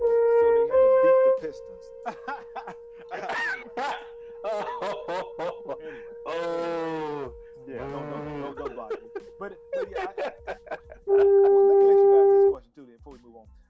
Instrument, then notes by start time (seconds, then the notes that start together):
horn
0.00 A#4
0.69 C5
1.40 A#4
11.07 G4